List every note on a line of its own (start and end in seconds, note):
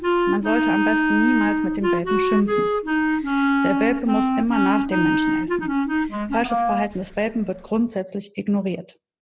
0.00 0.41 F4
0.41 1.80 D#4
1.80 2.00 F4
2.03 2.43 F#4
2.44 2.83 G#4
2.83 3.22 D#4
3.22 4.03 C#4
4.04 4.44 C4
4.48 4.87 C#4
4.87 5.47 D#4
5.47 5.58 F4
5.59 5.67 D#4
5.67 5.86 C#4
5.86 6.06 D#4
6.08 6.28 G#3
6.29 6.39 C#4
6.42 6.88 A#3
6.42 6.48 B3